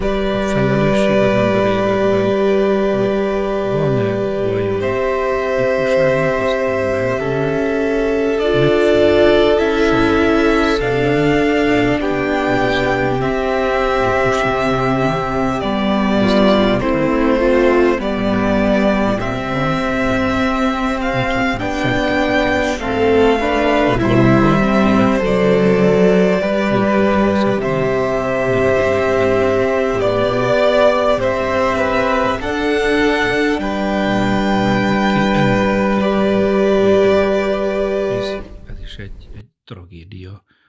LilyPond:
<<
  \new Staff \with { instrumentName = "violin" } { \time 4/4 \tempo 4 = 50 d''1 | e''2. d''4 | e''4 f''4 g''4 e''4~ | e''4 d''4 c''4 d''4 |
e''4. f''8 g''4 f''4 | e''4 d''2 e''4~ | e''4 d''4 e''4 fis''4 | g''2 d''2 | }
  \new Staff \with { instrumentName = "violin" } { \time 4/4 b'1 | c''2 a'2~ | a'2 g'2~ | g'4. f'8 e'8 c'8 g'4~ |
g'2. a'8 b'8 | c''2 b'4 c''4~ | c''4 d''4 c''8 b'8 a'4 | b'1 | }
  \new Staff \with { instrumentName = "viola" } { \time 4/4 g'1~ | g'2. f'4 | e'4 d'2 c'4~ | c'4 b4 c'8 f'8 b4 |
c'2 d'4 c'8 d'8 | e'8 c'8 a'4 g'2~ | g'2. d'4~ | d'2 g'2 | }
  \new Staff \with { instrumentName = "cello" } { \time 4/4 g1 | c'2 cis'4 d'4 | cis'4 d'4 b4 c'4 | c4 g4 a4 g4 |
c'2 b4 a4 | g4 fis4 g4 c4 | c'4 b4 c'4 d'4 | g1 | }
>>